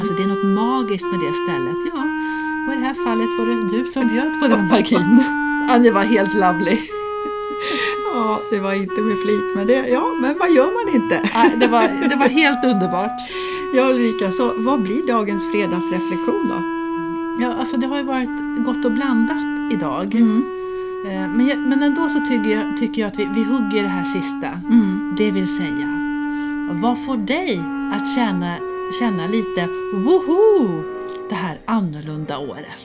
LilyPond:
\new Staff \with { instrumentName = "clarinet" } { \time 4/4 \tempo 4 = 61 g'4 f'4 dis'4 f'4 | dis'4 d'4 dis'4 gis'4~ | gis'4 fis'4 e'8 fis'8 e'8 dis'8 | cis'8 b4 fis'2 e'8~ |
e'2~ e'8 d'4.~ | d'8 fis'4 d'2 cis'8~ | cis'4 d'2. | cis'4 fis'2. | }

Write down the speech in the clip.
Alltså det är något magiskt med det stället. Ja, och i det här fallet var det du som bjöd på den ja, det var helt lovely. Ja, det var inte med flit, men, det, ja, men vad gör man inte? Ja, det, var, det var helt underbart. Ja, Ulrika, så vad blir dagens fredagsreflektion då? Ja, alltså det har ju varit gott och blandat idag. Mm. Eh, men, men ändå så tycker jag, tycker jag att vi, vi hugger det här sista. Mm. Det vill säga, vad får dig att känna, känna lite woho det här annorlunda året.